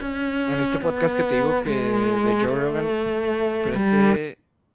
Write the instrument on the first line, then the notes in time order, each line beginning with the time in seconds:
cello
0.00 C#4
0.81 B3
1.66 G#3
2.48 A3
3.75 G3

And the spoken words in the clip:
en este podcast que te digo que de Joe Rogan, pero este,